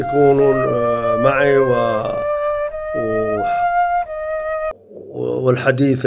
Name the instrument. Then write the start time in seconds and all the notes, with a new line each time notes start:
flute
0.00 F5
0.37 D#5
0.66 D5
1.34 C5
2.02 D5
2.70 D#5
3.36 F5
4.05 D#5